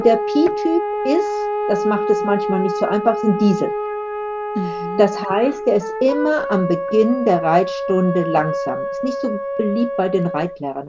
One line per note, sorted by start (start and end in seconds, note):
0.00 5.80 G#4
5.80 6.06 A4
6.07 6.33 B4
6.35 10.60 C#5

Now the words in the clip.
der Pi-Typ ist, das macht es manchmal nicht so einfach, ein Diesel. Mhm. Das heißt, er ist immer am Beginn der Reitstunde langsam. Ist nicht so beliebt bei den Reitlehrern.